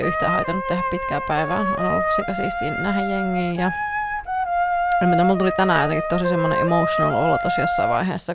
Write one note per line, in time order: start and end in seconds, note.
0.00 0.44 D#5
0.44 1.33 C5
1.34 1.77 C#5
1.77 2.20 D#5
2.20 3.54 F5
3.56 4.22 G#5
4.25 4.44 F#5
4.44 5.33 F5
5.33 6.22 D#5
6.23 6.67 C5
6.67 7.09 D#5
7.09 7.98 F5